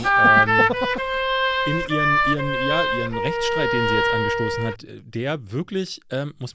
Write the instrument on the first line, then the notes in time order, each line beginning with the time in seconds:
oboe
0.03 G4
0.46 A4
0.73 B4
0.97 C5
1.89 D5
2.37 C5
3.11 A#4